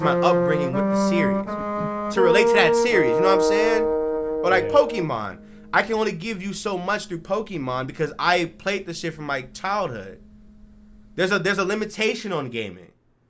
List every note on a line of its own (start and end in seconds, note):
0.00 0.71 F3
0.71 1.43 G3
1.46 2.15 G#3
2.15 2.87 A#3
2.90 5.06 D#3
5.06 11.91 G#3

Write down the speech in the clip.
my upbringing with the series. to relate to that series, you know what I'm saying? Or like Yeah. Pokemon. I can only give you so much through Pokemon because I played the shit from my childhood. There's a there's a limitation on gaming.